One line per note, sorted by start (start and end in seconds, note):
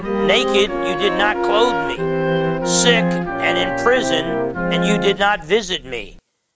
0.00 0.32 G3
0.00 0.33 A#3
0.00 0.67 G4
0.00 0.67 D#5
0.33 0.66 G#3
0.33 0.66 C4
0.66 0.99 A#3
0.66 0.98 C#4
0.66 1.96 F4
0.66 1.32 C#5
0.99 1.31 C4
0.99 1.32 D#4
1.31 1.95 C#4
1.31 1.96 F4
1.31 1.97 A#4
1.96 2.61 E3
1.96 3.26 C4
1.96 2.60 G4
1.96 2.60 C5
2.60 3.25 F3
2.60 3.90 F4
2.60 2.93 A#4
2.94 3.25 G#4
3.25 3.90 A#2
3.25 3.91 C#4
3.25 4.53 G4
3.91 4.54 C3
3.91 4.23 C4
3.91 4.54 E4
4.23 4.54 A#3
4.53 5.19 F3
4.53 5.19 G#3
4.53 5.19 C4
4.53 5.18 F4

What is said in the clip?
Naked, you did not clothe me. Sick and in prison, and you did not visit me.